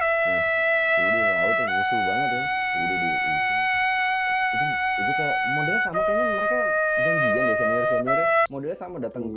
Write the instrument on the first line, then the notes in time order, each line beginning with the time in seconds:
trumpet
0.00 E5
1.67 F#5
5.93 D#5
8.06 E5